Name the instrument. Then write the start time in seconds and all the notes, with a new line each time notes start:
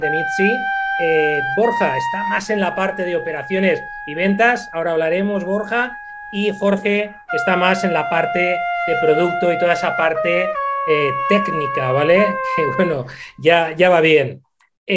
trumpet
0.00 G5
1.62 A#5
2.41 G#5
7.28 F5
10.14 D#5
10.54 C#5
12.15 C5